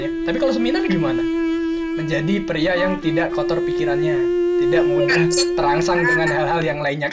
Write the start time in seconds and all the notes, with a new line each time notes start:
0.00 E4
2.74 D4
3.02 E4
3.29 F4